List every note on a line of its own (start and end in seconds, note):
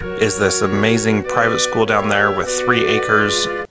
0.00 1.22 F#3
0.00 1.82 F#4
0.00 1.22 A#4
0.00 1.23 C#5
1.22 1.83 B3
1.22 1.83 B4
1.22 1.85 D5
1.83 2.44 A#3
1.83 2.44 G4
1.83 2.44 C#5
1.83 2.46 E5
2.44 2.75 B3
2.44 3.05 F#4
2.44 3.65 B4
2.44 3.65 D5
2.75 3.06 A3
3.06 3.65 G#3
3.06 3.65 F4